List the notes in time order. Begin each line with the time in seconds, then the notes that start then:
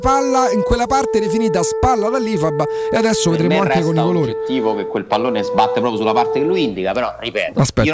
0.00 B4
0.85 A4
5.09 B4
5.90 A4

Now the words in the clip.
palla in quella parte definita spalla dall'IFAB e adesso per vedremo anche con i colori. oggettivo che quel pallone sbatte proprio sulla parte che lui indica però ripeto Aspetta, io